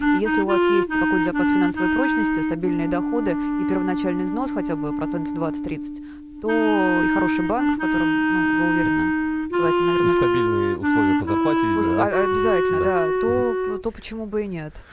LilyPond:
\new Staff \with { instrumentName = "clarinet" } { \time 4/4 \tempo 4 = 139 d'8 dis'8 f'4 dis'4 d'4 | dis'2 d'2~ | d'1~ | d'2. dis'4~ |
dis'4. d'8 dis'2~ | dis'2 f'2~ | f'4 d'4 e'2 | fis'1 | }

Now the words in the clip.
И если у вас есть какой-то запас финансовой прочности, стабильные доходы и первоначальный взнос хотя бы процентов 20-30, то и хороший банк, в котором, ну, вы уверены, желательно, наверное... стабильные условия по зарплате, видимо, да? А, обязательно, да. да. То, то почему бы и нет.